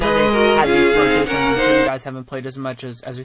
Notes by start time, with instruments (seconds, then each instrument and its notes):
0.00 cello G#3, viola G#4, violin B4 D#5
0.31 viola F#4, violin A#4
0.62 cello C#4, viola F4, violin G#4 F5
0.93 cello C4, viola D#4
1.25 cello A#3, viola C#4, violin A#4 F#5
1.56 viola D#4, violin C5